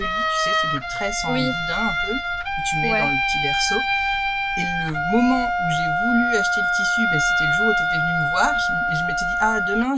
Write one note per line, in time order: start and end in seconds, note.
0.00 0.80 D#5
0.80 2.44 F5
2.44 4.91 G5
4.93 9.85 F5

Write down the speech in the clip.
lit, tu sais, c'est des tresses en Oui. boudin un peu, que tu mets Ouais. dans le petit berceau. Et le moment où j'ai voulu acheter le tissu, ben, c'était le jour où tu étais venu me voir. Je, et je m'étais dit, ah, demain,